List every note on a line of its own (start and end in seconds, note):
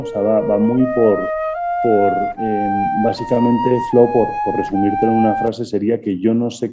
0.00 0.77 A#4
0.77 1.54 D#5
1.54 2.33 F5
2.35 3.14 G5
3.16 3.91 A#5
3.91 4.70 G#5
4.73 5.48 G5